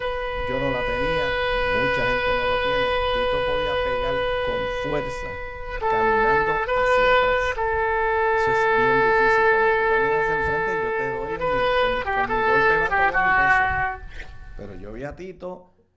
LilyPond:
\new Staff \with { instrumentName = "oboe" } { \time 4/4 \tempo 4 = 137 b'1~ | b'1~ | b'1~ | b'4~ b'16 a'2 b'8.~ |
b'4~ b'16 a'2~ a'8.~ | a'1~ | a'2 b'4. g'8 | a'4. g'8 fis'2 | }